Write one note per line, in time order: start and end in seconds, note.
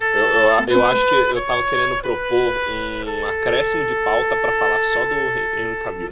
0.00 0.67 A4
0.69 1.35 B4
1.35 2.03 C#5
2.03 3.05 B4
3.06 6.11 A4